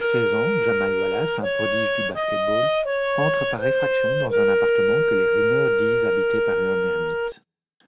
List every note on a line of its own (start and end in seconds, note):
0.00 1.42 A#4
1.42 2.13 C#5
2.14 2.84 D#5
2.84 3.56 C#5
3.58 4.29 C5
4.29 7.32 A#4